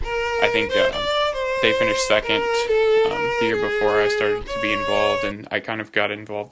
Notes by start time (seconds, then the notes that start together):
0.03 A#4
0.69 C5
0.92 D5
1.33 C5
2.23 A#4
2.67 A4
3.10 A#4
3.52 G#4
4.46 C#5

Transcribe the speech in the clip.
I think uh, they finished second um, the year before I started to be involved, and I kind of got involved